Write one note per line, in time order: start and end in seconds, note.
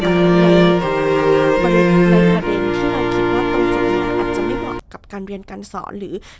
0.00 0.80 F3
0.00 0.81 F4
0.00 2.03 A#4
0.00 0.79 D5
0.79 1.59 D#3
0.79 1.58 G4
0.79 2.39 C5
1.58 2.39 F3
1.58 2.18 F4
2.03 2.42 A4
2.21 2.41 D#4
2.40 4.79 A#2
2.40 4.79 D4
2.40 4.79 F4
2.40 4.79 A#4